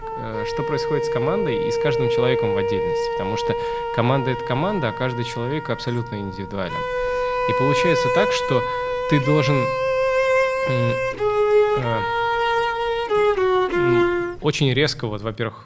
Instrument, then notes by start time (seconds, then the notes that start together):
violin
0.00 A4
0.31 A#4
6.68 B4
9.22 C5
11.18 G#4
11.83 A#4
13.08 G#4
13.37 F#4
13.71 F4